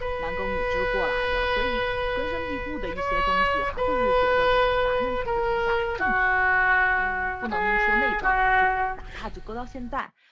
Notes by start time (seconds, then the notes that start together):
0.00 B4
2.96 C#5
3.77 B4
5.25 A#4
5.99 F#4
7.50 G#4
8.23 F#4